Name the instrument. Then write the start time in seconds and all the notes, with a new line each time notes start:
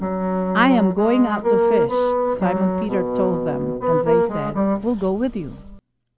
bassoon
0.00 F#3
0.95 G#3
1.42 A#3
1.87 B3
2.39 F#3
2.86 B2
3.80 B3
4.04 A#3
4.28 G#3
4.54 G3